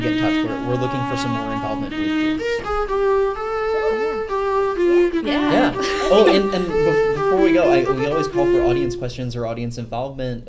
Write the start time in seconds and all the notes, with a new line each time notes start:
0.00 D#4
0.46 C#4
1.90 D#4
2.39 A#4
2.64 G#4
2.88 G4
3.35 A4
4.28 G4
4.76 F4
5.12 E4
5.24 D4
5.73 G4
6.69 A4
7.16 G4
7.37 E4
7.63 F4
7.85 G4
7.98 A4
8.11 G4
8.32 F4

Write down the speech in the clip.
get in touch. We're, we're looking for some more involvement with you. So, yeah, cool. Yeah. Yeah. Yeah. yeah. Oh, and, and bef- before we go, I, we always call for audience questions or audience involvement.